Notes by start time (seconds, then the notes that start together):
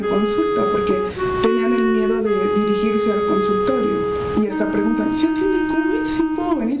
0.00 G#4
1.16 F#4
2.22 G#4
4.47 D#4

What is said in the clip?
consulta, porque tenían el miedo de dirigirse al consultorio. Y hasta preguntan, ¿se atiende COVID? ¿Sí puedo venir?